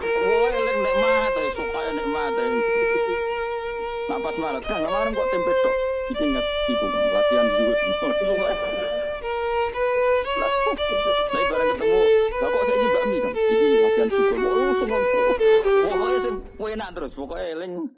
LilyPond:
\new Staff \with { instrumentName = "violin" } { \time 4/4 \tempo 4 = 117 ais'4 c''2 ais'4~ | ais'1~ | ais'4 dis''8 cis''8 c''2 | d''1~ |
d''2 ais'4 b'4 | cis''4 d''4 cis''8 b'8 a'4 | b'2 a'4. g'8 | fis'4 b'4 a'8 g'8 fis'4 | }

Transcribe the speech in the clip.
pokoke eleng nikmat, suka nikmat. Nah pas marat Kang, lama kok tempe tok. Iki ingat iku Kang, latihan zuhud. Tapi bareng ketemu, lah kok saya ini Mbak Mi Kang? Iki latihan syukur. Wah, oh, semua pokoknya sing enak terus, pokoknya eling.